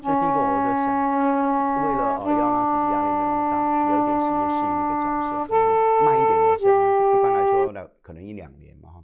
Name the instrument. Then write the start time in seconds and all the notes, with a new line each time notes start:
saxophone
0.00 C#4
2.21 D4
5.48 A4
6.58 G4